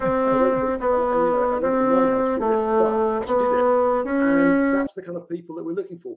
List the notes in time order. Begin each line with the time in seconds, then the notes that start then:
0.00 C4
0.80 B3
1.61 C4
2.39 A3
3.27 B3
4.04 C#4